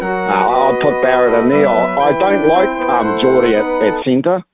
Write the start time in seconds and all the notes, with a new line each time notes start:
0.00 F#3 F#4 A#4 F#5
0.48 B3 B4 D#5
1.25 A3
1.49 G3 B3 E5
1.76 F#3
1.99 E3 E4 G5
2.26 D4
2.53 C4 C5
2.76 B3
2.99 A3 F#5
3.52 B3 D#4 B4
3.79 A4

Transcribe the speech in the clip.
I'd put Barrett in there. I, I don't like um, Jordie at, at centre.